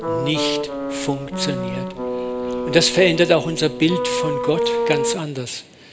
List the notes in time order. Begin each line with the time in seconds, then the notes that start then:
0.00 E3
0.32 D3
0.65 C#3
1.30 F#3
1.94 B2
3.87 B3
4.53 A#3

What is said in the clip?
nicht funktioniert. Und das verändert auch unser Bild von Gott ganz anders.